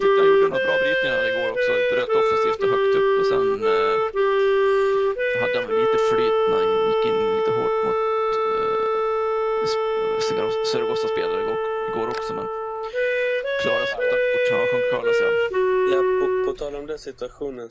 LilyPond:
\new Staff \with { instrumentName = "clarinet" } { \time 4/4 \tempo 4 = 116 g'4 c''2 b'4 | a'4 g'2 a'4 | g'2 b'4 a'4~ | a'1~ |
a'1~ | a'1~ | a'4 b'4 cis''4 b'4~ | b'4 ais'4 fis'2 | }